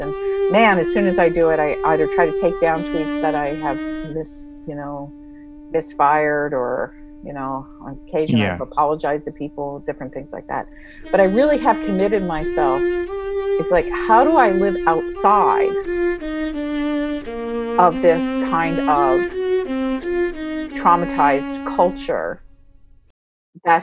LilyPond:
\new Staff \with { instrumentName = "viola" } { \time 4/4 \tempo 4 = 87 g'4 f'4 g'2 | d'4 dis'4 d'2~ | d'1~ | d'1 |
dis'2 f'4 g'4 | f'2 g'4 f'8 dis'8 | d'4 ais4 c'4 cis'8 f'8 | fis'8 c'8 f'8 dis'8 cis'2 | }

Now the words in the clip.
And man, as soon as I do it, I either try to take down tweets that I have mis you know misfired or you know on occasion yeah. i've apologized to people different things like that but i really have committed myself it's like how do i live outside of this kind of traumatized culture that